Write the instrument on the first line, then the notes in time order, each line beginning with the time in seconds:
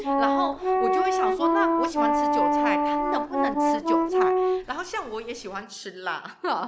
saxophone
0.00 C#4
0.59 F#4
1.36 E4
1.91 D4
3.28 C#4
3.53 D4
3.82 E4
4.09 F#4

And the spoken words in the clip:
然后我就会想说，那我喜欢吃韭菜，它能不能吃韭菜？然后像我也喜欢吃辣，